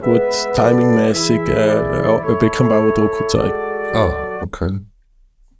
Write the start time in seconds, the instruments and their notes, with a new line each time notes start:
0.00 tuba G#3, trombone B3, horn B4, trumpet E5
0.55 tuba F#3, horn A4, trumpet D5
1.10 tuba E3, trombone E4, horn G#4, trumpet E5
1.68 trumpet D5
2.22 tuba A3, horn A4, trumpet C#5
3.34 tuba G#3, trombone F#4, trumpet D5
3.89 tuba F#3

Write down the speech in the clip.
gut timingmäßig äh, einen Beckenbauer-Doku gezeigt. Ah, okay.